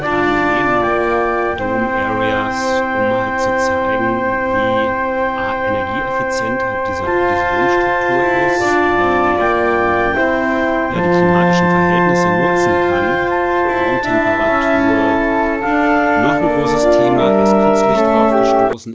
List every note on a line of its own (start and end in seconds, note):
0.00 0.82 D4
0.00 1.58 F4
0.00 1.56 D5
0.00 0.81 A5
0.81 1.58 A#3
0.81 7.04 G5
1.58 7.04 C4
1.58 7.02 E4
1.58 8.59 C5
7.02 10.13 F4
7.02 8.20 F4
7.02 9.38 A5
8.20 8.59 E4
8.59 8.98 D4
8.59 10.15 D5
8.98 9.37 C4
9.37 10.15 A#3
9.37 10.95 G5
10.13 10.93 C4
10.13 10.91 E4
10.13 14.04 C5
10.93 12.48 F3
10.93 14.05 F4
10.93 12.89 A5
12.48 13.65 F4
12.89 13.28 G5
13.29 15.61 A5
13.67 14.02 E4
14.02 14.41 D4
14.02 15.60 E4
14.02 14.81 E5
14.45 15.62 C#4
14.86 16.80 A4
15.61 17.93 D4
15.61 16.40 D4
15.61 16.39 F5
16.39 17.18 A#3
16.39 17.16 D5
16.81 17.19 F4
17.16 17.93 G3
17.16 17.96 A#4
17.16 18.72 E5
17.93 18.70 A3
17.93 18.70 C#4
17.93 18.31 A4
18.31 18.70 G4